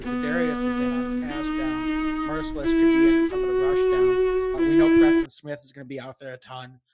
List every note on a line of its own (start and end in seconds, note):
0.04 1.30 B3
1.30 2.62 D#4
2.64 3.30 E4
3.30 4.57 F#4
4.57 5.23 E4